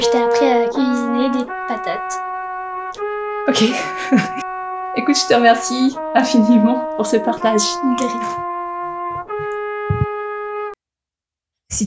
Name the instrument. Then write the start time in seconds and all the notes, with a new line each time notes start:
trombone
0.00 A#3
0.76 C#4
1.47 F#4
2.97 G#4
3.69 F#4
5.94 D#4
7.40 F4
9.28 G#4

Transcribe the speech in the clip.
je t'ai appris à cuisiner des patates. Ok. Écoute, je te remercie infiniment pour ce partage. De rien. Si